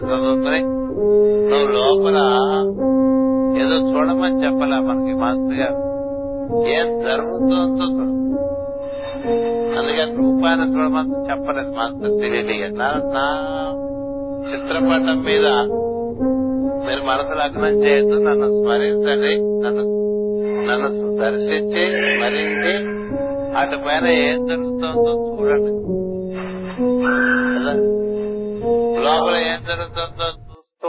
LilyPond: \new Staff \with { instrumentName = "tuba" } { \time 4/4 \tempo 4 = 65 c'4 gis4 g4 c'4~ | c'2 cis'4 ais4 | c'4 cis'4 ais4 c'4 | cis'4 gis4 cis'2 |
c'8 gis8 ais8 c'8 cis'4 gis4~ | gis1~ | gis4 cis'4 b4 ais8 gis8 | fis4 b4 gis4 ais4 | }